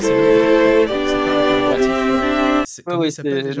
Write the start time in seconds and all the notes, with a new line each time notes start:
0.00 A3 E4 A4 C5
0.86 B3 G4 D5
0.92 D4
1.76 C4 E5
2.21 D4